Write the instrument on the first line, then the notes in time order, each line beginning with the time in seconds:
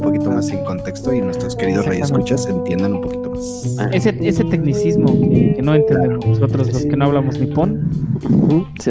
tuba
0.00 D4
0.50 C#4
1.04 B3
1.56 A#3
2.09 B3
3.62 B2
4.18 E3
4.69 G#3
5.70 A3
6.23 A2
6.76 D3